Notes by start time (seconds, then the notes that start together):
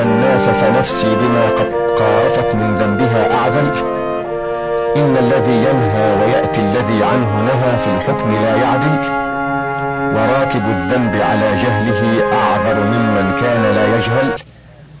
0.00 G3 D4 G4 A#4
0.86 A3 C4 F4 C5
1.70 A#3 D5
2.56 A3 C4 F5
2.96 A#3
3.39 C4
3.82 D#5
4.24 A#3 D5
5.09 D#3 G4 D#5
6.75 G#3 C4 G#4
7.21 A#3 C#4
7.61 C4 D#4
8.05 G#3 C4
8.47 C#4 F5
9.33 C#3
10.17 C#4
10.58 F#5
11.00 C4 D#4 G#5
11.83 G#3 G#4 C5
12.68 C#4 C#5 F5
13.52 C4 A#4 F#5
13.99 A#3